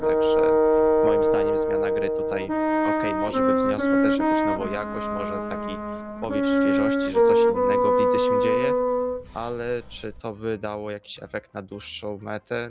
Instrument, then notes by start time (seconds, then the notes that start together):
bassoon
0.00 D#3
2.47 D#4
3.32 C4
3.77 C#4
4.18 D#4
4.58 G#3
6.28 C#4
7.13 A#3
7.53 B3